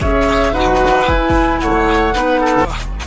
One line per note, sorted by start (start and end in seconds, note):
0.00 0.52 C#4
0.00 0.54 G#4
0.00 0.52 C#5
0.00 0.53 E5
0.52 1.05 D#4
0.52 1.04 F#4
0.52 1.59 B4
0.52 1.07 F#5
1.04 2.11 E4
1.04 1.61 E4
1.04 1.59 G#5
1.59 2.15 A3
1.59 2.14 C#5
1.59 2.65 F#5
2.14 2.65 B3
2.14 2.65 D#4
2.14 2.40 B4
2.40 2.65 A4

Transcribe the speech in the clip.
我我我